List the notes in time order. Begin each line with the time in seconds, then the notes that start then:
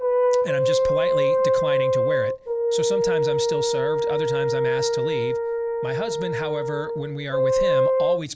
0.00 B4
0.47 C5
2.46 A#4
7.29 C5